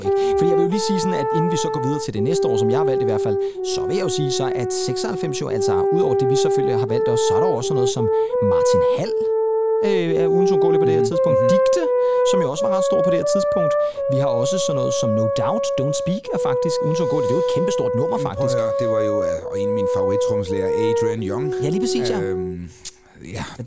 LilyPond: \new Staff \with { instrumentName = "horn" } { \time 4/4 \tempo 4 = 85 g'4 a'2 g'4~ | g'4 fis'2~ fis'8. g'16~ | g'4.~ g'16 a'4 g'8 a'8 b'16~ | b'8. a'4. g'4. c''16~ |
c''8. b'4 cis''4 d''4 cis''16~ | cis''2. b'4~ | b'2 cis''4. b'8~ | b'4 ais'4 fis'2 | }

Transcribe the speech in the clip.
ikke. Fordi jeg vil jo lige sige sådan, at inden vi så går videre til det næste år, som jeg har valgt i hvert fald, så vil jeg jo sige så, at 96 jo altså, udover det vi selvfølgelig har valgt også, så er der jo også noget som Martin Hall, øh, er ugens undgåelig på det her tidspunkt. Mm-hmm. Digte, som jo også var ret stor på det her tidspunkt. Vi har også sådan noget som No Doubt, Don't Speak er faktisk ugens undgåelig. Det er jo et kæmpestort nummer Prøv faktisk. at høre, det var jo altså, og en af mine favorittromslærer, Adrian Young. Ja, lige præcis, ja. Øhm, ja. Men